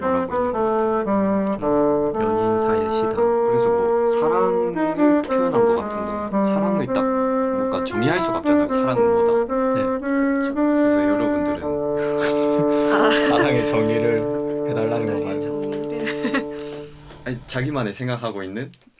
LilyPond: \new Staff \with { instrumentName = "bassoon" } { \time 4/4 \tempo 4 = 114 c'8 b8 a4 g4 d4 | a2 ais2~ | ais4 dis'8 d'8 c'8 ais8 gis4 | g4 c'2 f'8 e'8 |
d'8 c'8 ais4 c'4 cis'4 | d'2 d2~ | d1~ | d1 | }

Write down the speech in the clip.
말하고 있는 것 같아요. 음, 좀 연인 사이의 시다. 그래서 뭐 사랑을 표현한 것 같은데 사랑을 딱 뭔가 정의할 수가 없잖아요. 사랑은 뭐다. 네, 그쵸. 그래서 여러분들은 사랑의 정의를 해달라는 건가요? 사랑의 정의를 아니, 자기만의 생각하고 있는